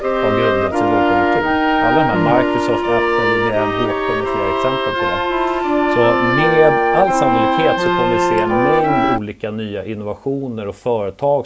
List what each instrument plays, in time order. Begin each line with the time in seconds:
0.00 bassoon C4, clarinet G4, oboe C5, flute D#5
0.71 bassoon D4, clarinet F4, oboe A#4, flute F5
1.40 bassoon D#4, clarinet D#4, flute G5
2.11 bassoon D4, clarinet F4, flute A#5
2.82 bassoon A#3, oboe D5
3.52 bassoon D#4, clarinet G4, oboe D#5
3.88 oboe C#5
4.23 bassoon E4, oboe C5
4.92 bassoon F4, clarinet F4, flute A5
5.29 bassoon E4
5.63 bassoon D4, oboe D5
6.00 bassoon C4
6.36 bassoon A#3, flute G5
7.05 bassoon C4, clarinet E4, oboe C5
7.76 bassoon F3, clarinet F4, flute A5
8.47 bassoon B3, oboe D5, flute G5
8.82 bassoon C#4, clarinet E4, oboe E5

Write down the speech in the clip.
har grundats i lågkonjunktur. Alla de här mm. Microsoft, Apple, IBM, HP med flera exempel på det. Så med all sannolikhet så kommer vi se en mängd olika nya innovationer och företag